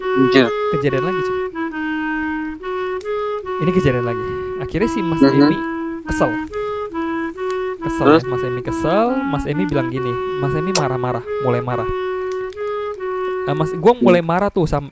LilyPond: \new Staff \with { instrumentName = "clarinet" } { \time 4/4 \tempo 4 = 139 fis'4 gis'4 fis'4. e'8 | dis'2 fis'4 gis'4 | fis'2. e'4~ | e'2 dis'4 gis'4 |
e'4 fis'4 e'4 fis'4 | e'4 cis'4 d'8 e'8 fis'4~ | fis'2 gis'4 fis'4~ | fis'4 gis'4 fis'2 | }